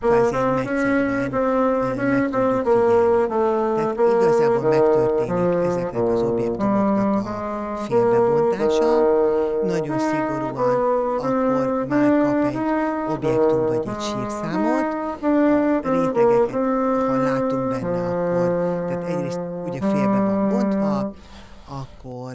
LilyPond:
\new Staff \with { instrumentName = "bassoon" } { \time 4/4 \tempo 4 = 91 ais8 c'8 cis'4 c'4 cis'8 c'8 | ais4 a4 ais4 dis4 | f4 ais,4 g4 gis4 | ais4 dis2 dis'4 |
b4 c'4 d'4 dis'4 | dis4 gis4 dis'4 d'4 | c'8 ais8 c'2 f4~ | f2 g2 | }